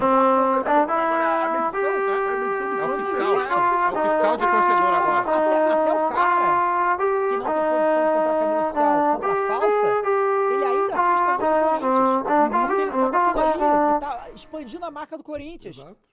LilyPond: \new Staff \with { instrumentName = "trombone" } { \time 4/4 \tempo 4 = 137 c'4. d'8 e'2 | g'1 | f'4 dis'4 f'2 | dis'2 f'2 |
g'4 dis'2. | d'4 g'4 gis'4 g'4~ | g'4 f'4 dis'4 c'4 | d'8 f'8 g'8 c'8 f'8 dis'8 d'4 | }